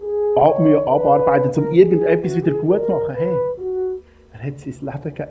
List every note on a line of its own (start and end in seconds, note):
0.00 0.45 G#4
0.45 0.88 C#5
0.88 1.54 B4
1.54 1.76 A#4
1.80 2.22 G#4
2.22 2.43 F#4
2.43 2.65 G#4
2.68 3.12 A#4
3.12 3.57 B4
3.58 4.02 F#4